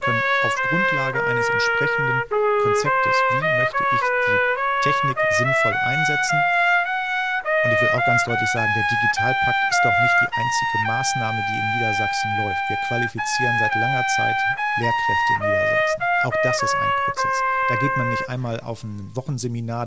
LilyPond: \new Staff \with { instrumentName = "trumpet" } { \time 4/4 \tempo 4 = 105 cis''4 c''4 ais'2 | gis'4 c''4 dis''8 cis''8 b'4 | cis''4 dis''8 e''8 fis''4 f''4 | fis''4 dis''4 f''8 fis''8 gis''4 |
g''4 f''4 ais''4 g''4~ | g''2. gis''4 | g''4. gis''8 ais''4 dis''4 | f''8 dis''8 cis''4 c''2 | }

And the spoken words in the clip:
können auf Grundlage eines entsprechenden Konzeptes. Wie möchte ich die Technik sinnvoll einsetzen? Und ich will auch ganz deutlich sagen, der Digitalpakt ist doch nicht die einzige Maßnahme, die in Niedersachsen läuft. Wir qualifizieren seit langer Zeit Lehrkräfte in Niedersachsen. Auch das ist ein Prozess. Da geht man nicht einmal auf ein Wochenseminar,